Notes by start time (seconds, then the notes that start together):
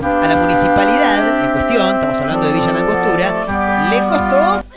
0.00 B3 D4 G4 F5
1.16 C4 E5
1.75 C4
2.29 F3 A4 D5
2.89 B3
3.19 A3
3.46 G3 B3 G4
4.07 F4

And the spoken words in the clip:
a la municipalidad en cuestión, estamos hablando de Villa Langostura, le costó